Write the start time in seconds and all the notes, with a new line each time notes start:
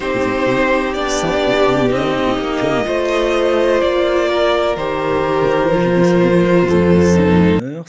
0.00 C4 D#4 G4 C5
0.93 B3 D4 D5
1.88 C4 D#4
1.95 D#5
2.37 A#3
2.84 A3 F4 C5
3.81 A#3 D5
4.28 A#4
4.76 D#3 G4 C5
5.70 F3 F4
6.66 F2 A4
7.13 D#4